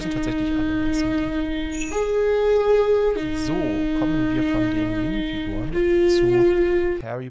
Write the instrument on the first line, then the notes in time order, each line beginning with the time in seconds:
viola
0.00 D#4
1.91 G#4
3.15 D#4
5.73 F4